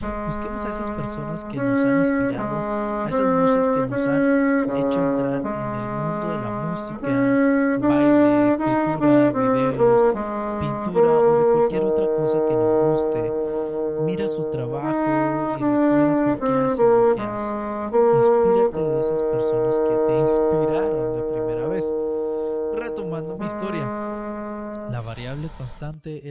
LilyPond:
\new Staff \with { instrumentName = "bassoon" } { \time 4/4 \tempo 4 = 77 gis2 cis'4 gis4 | c'4 cis'4 cis4 gis4~ | gis4 cis'4 d'4 dis'8 d'8 | c'8 ais8 gis4 ais4 dis4~ |
dis2. dis'4 | d'4 c'8 ais8 gis4 ais4 | dis1~ | dis2 gis2 | }